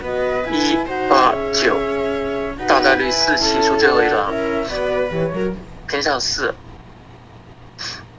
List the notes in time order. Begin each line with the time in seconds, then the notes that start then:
0.00 B3 F#4 B4 D#5
0.44 E4 G#5
0.85 D#4 F#4 C5 F#5
1.25 C#4 G#4 C#5 E5
2.56 D#4 F#4 B4 F#5
2.99 E4 G#5
3.39 C#4 A4 A5
3.80 D4 F#5
4.25 C#4 E4 A#4 E5
4.67 B3 F#4 B4 D5
5.10 E3 G4 C#5
5.32 F#3 F#4 A#4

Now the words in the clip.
一八九，大概率四七出最后一狼，偏向四。